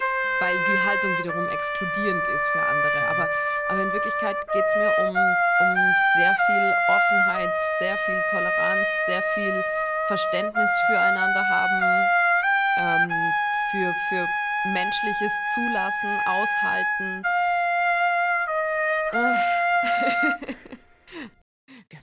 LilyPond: \new Staff \with { instrumentName = "trumpet" } { \time 4/4 \tempo 4 = 94 c''2 d''2~ | d''2. dis''4 | f''4 g''4 f''4. dis''8~ | dis''1~ |
dis''8 f''4 fis''4 f''4 g''8~ | g''8 gis''2.~ gis''8~ | gis''2. f''4~ | f''4 dis''4 f''2 | }